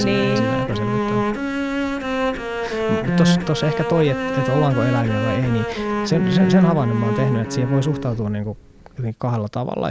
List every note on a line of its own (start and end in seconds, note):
0.00 0.67 C4
0.71 1.34 G#3
1.34 2.01 C#4
2.01 2.34 C4
2.36 2.69 A#3
2.69 3.03 A3
3.07 3.40 F3
3.41 4.05 A#3
4.05 4.71 C4
4.71 5.04 C#4
5.07 5.41 C4
5.45 5.75 A#3
5.75 6.09 G#3
6.09 6.76 F#3
6.76 7.42 G#3
7.42 8.10 C#3